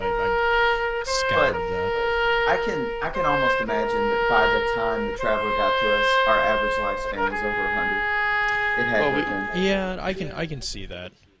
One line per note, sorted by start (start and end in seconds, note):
0.00 1.04 A#4
1.06 1.52 C5
1.52 3.09 A#4
3.13 3.65 C5
3.67 5.19 A#4
5.19 7.14 C5
7.16 7.29 A#4
7.30 9.91 G#4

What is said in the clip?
I, I scoured But- that. I can I can almost imagine that by the time the traveler got to us, our average lifespan was over hundred. It had Well, to we- been. Yeah, I can I can see that.